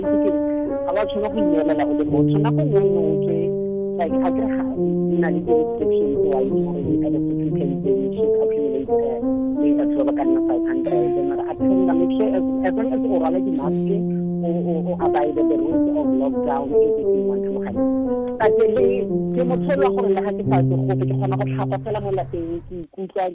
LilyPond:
\new Staff \with { instrumentName = "tuba" } { \time 4/4 \tempo 4 = 88 d'4 cis'4 d'4 d4 | g2 c'4 f4 | ais8 gis8 g8 f8 dis4 f8 g8 | a4 ais8 c'8 d'4 e'4 |
f'4 c'2. | f2 f'8 e'8 d'8 c'8 | b8 a8 g4 c'8 b8 a8 g8 | f4 g4 c2 | }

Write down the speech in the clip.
itse keng ga wa tshwana go ineelela o le motho nako nngwe o nne o tswe like a kere di na le di-restrictions wa itse gore at a certain place you should accumulate uh, maybe batho ba ba ka nna five hundred mm. mara attenda make sure as, as long as o rwala di-mask o, o, o abide the rules of lockdown everything wa ntlhaloganya but le ke motlholo gore le ga ke sa tse gope ke kgona go tlhapa fela mo lapeng ke ikutlwa